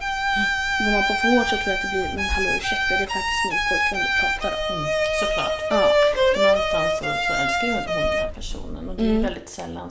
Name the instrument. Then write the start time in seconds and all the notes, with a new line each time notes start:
violin
0.00 G5
2.17 G#5
2.62 G5
3.08 A#5
3.50 G#5
3.94 G5
4.40 D#5
5.70 D5
6.15 C5
6.34 D5
6.55 D#5
7.02 F5
7.86 D#5